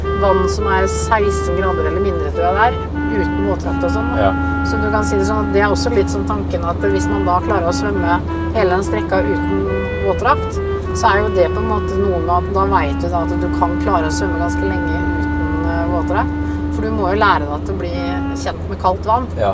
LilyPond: \new Staff \with { instrumentName = "clarinet" } { \time 4/4 \tempo 4 = 104 g'4 a'4 g'2 | a'4 d'4~ d'16 cis'4.~ cis'16~ | cis'2.~ cis'8. d'16~ | d'8. e'8 cis'8 d'8 e'8 fis'8 e'8 d'16~ |
d'8. b'4 a'8 g'8 fis'4~ fis'16~ | fis'4.~ fis'16 cis'4 d'4~ d'16~ | d'1~ | d'2. cis'4 | }